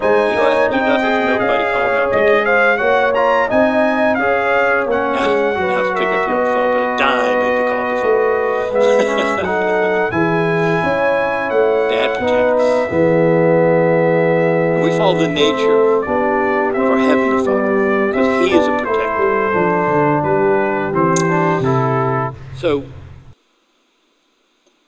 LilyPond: <<
  \new Staff \with { instrumentName = "trumpet" } { \time 4/4 \tempo 4 = 86 gis''4 g''4 f''4 dis''8 f''8 | fis''8 ais''8 gis''4 f''4 fis''4~ | fis''8 e''8 dis''2.~ | dis''8 e''4 fis''4 gis''4.~ |
gis''8 fis''4. e''2~ | e''2. d''4 | e''4 d''4 e''8 d''8 c''4~ | c''4 b'4 c''4 a'4 | }
  \new Staff \with { instrumentName = "horn" } { \time 4/4 c''8 cis''8 dis''4. cis''4 c''8 | cis''4 dis''4 cis''2 | b'8 ais'8 b'2.~ | b'4. a'4 gis'4 cis''8~ |
cis''4. b'4 gis'4.~ | gis'2 a'4 g'4~ | g'2. a'4~ | a'4 g'2. | }
  \new Staff \with { instrumentName = "trombone" } { \time 4/4 dis'4. gis'2~ gis'8 | fis'8 f'8 dis'4 gis'4 cis'4 | fis'1~ | fis'8 b8 cis'8 dis'4 e'4.~ |
e'4. dis'4 b4.~ | b2 c'4 d'4 | c'4 g4 c'8 d'8 e'4 | d'2 c'8 d'8 e'4 | }
  \new Staff \with { instrumentName = "tuba" } { \time 4/4 gis8 ais8 c'4 cis'4 gis4 | ais4 c'4 cis'4 ais8 gis8 | fis4 b2~ b8 a8~ | a8 gis4 fis4 e4 cis'8~ |
cis'8 a4 b4 e4.~ | e2 a4 b4 | c'4 b4 c'8 b8 a8 g8 | f8 d8 g4 e4 c4 | }
>>